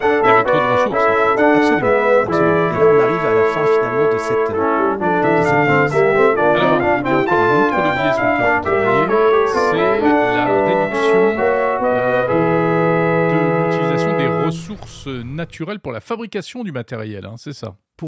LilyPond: <<
  \new Staff \with { instrumentName = "trumpet" } { \time 4/4 \tempo 4 = 132 fis''8 e''8 d''4 e''4 fis''4 | e''4 d''4 cis''2~ | cis''2 a'4 d''8 e''8 | f''4 e''4 d''4 f''8 g''8 |
a''4 g''4 f''4 e''4 | cis''4 d''8 e''8 fis''4 e''4~ | e''2 dis''4 e''4~ | e''1 | }
  \new Staff \with { instrumentName = "horn" } { \time 4/4 a'4 b'4 a'2 | b'4 gis'4 a'2~ | a'2 e'4 a'4~ | a'4 g'4 f'4. g'8 |
a'4 d''8 e''4 d''8 ais'4 | a'2. b'4 | a'4 cis''4 b'2~ | b'1 | }
  \new Staff \with { instrumentName = "trombone" } { \time 4/4 d'8 e'8 fis'4 e'4 d'4 | b4 e'2.~ | e'2 cis'4 d'4~ | d'8 c'8 ais8 c'8 d'8 dis'8 d'8 c'8 |
f'4. e'4 d'8 g'8 f'8 | e'8 g'8 f'8 e'8 d'2 | cis'4 fis'2 gis'4~ | gis'1 | }
  \new Staff \with { instrumentName = "tuba" } { \time 4/4 d'8 cis'8 b4 cis'4 d'4 | gis4 e4 a2~ | a2~ a8 g8 f8 e8 | d4 g8 a8 ais8 c'8 d'8 e'8 |
f'8 d'8 b8 cis'8 d'8 ais8 g4 | a4 b8 cis'8 d'4 g4 | a4 ais4 b4 e4~ | e1 | }
>>